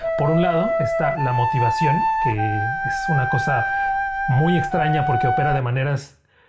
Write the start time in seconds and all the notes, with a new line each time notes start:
0.00 E5
1.16 A5
2.36 G5
4.70 F#5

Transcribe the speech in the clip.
Por un lado está la motivación, que es una cosa muy extraña porque opera de maneras